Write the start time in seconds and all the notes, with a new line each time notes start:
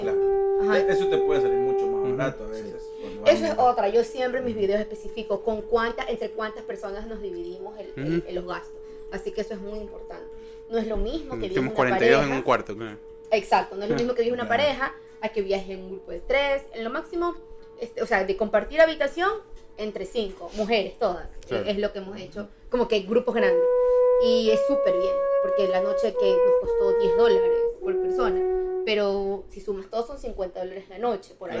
0.00 G4
2.24 A4
23.36 B4
24.45 C#5
26.13 B4
26.65 A#4
27.81 F#4